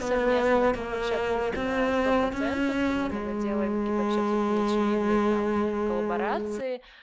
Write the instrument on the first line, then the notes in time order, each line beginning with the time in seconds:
cello
0.00 B3
0.74 A#3
1.55 C4
2.32 C#4
3.10 G#3